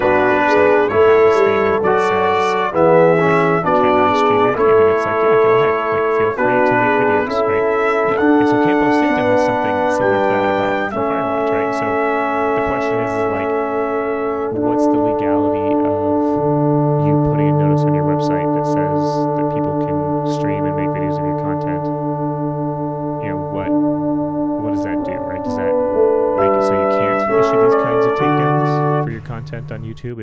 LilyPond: <<
  \new Staff \with { instrumentName = "trumpet" } { \time 4/4 \tempo 4 = 66 b'4 cis''4 d''4 e''4 | d''4 cis''2 b'4 | e''4 fis''2 g''4 | e''1 |
fis''1~ | fis''1~ | fis''1~ | fis''4 e''4. d''4. | }
  \new Staff \with { instrumentName = "horn" } { \time 4/4 fis'8 gis'8 a'2 gis'4 | fis'8 gis'8 a'2 fis'8 gis'8 | a'2 b'2 | a'1~ |
a'1~ | a'1~ | a'1 | b'2 a'2 | }
  \new Staff \with { instrumentName = "trombone" } { \time 4/4 d'4 e'4 fis'4 b8 cis'8 | d'4 e'2 d'4 | e'4 d'2. | cis'1 |
d'1~ | d'1~ | d'1~ | d'2 cis'4 fis'4 | }
  \new Staff \with { instrumentName = "tuba" } { \time 4/4 b4 a8 g8 fis4 e4 | b4 a2 b4 | cis'4 d'4 b4 g4 | a1 |
d'2 d2~ | d1~ | d2 d'4. cis'8 | b8 a8 g4 a4 d4 | }
>>